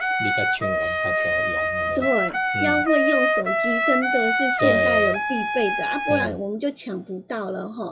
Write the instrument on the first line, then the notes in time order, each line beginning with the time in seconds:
trumpet
0.00 F#5
0.61 D#5
2.00 E5
2.32 F#5
2.86 D#5
3.44 E5
4.02 F#5
4.58 D#5
5.14 G#5